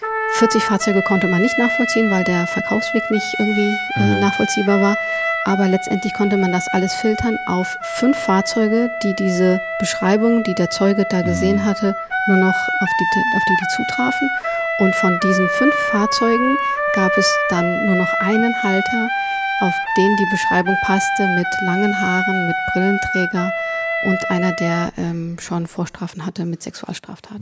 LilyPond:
\new Staff \with { instrumentName = "trumpet" } { \time 4/4 \tempo 4 = 77 a'4 e''2. | fis''4 g''4 e''4 fis''4~ | fis''2 e''2~ | e''2.~ e''8 fis''8~ |
fis''8 a''4 fis''4 e''4 d''8~ | d''8 cis''4 d''4 e''4 fis''8~ | fis''8 g''4 a''4 g''4 fis''8~ | fis''2 e''2 | }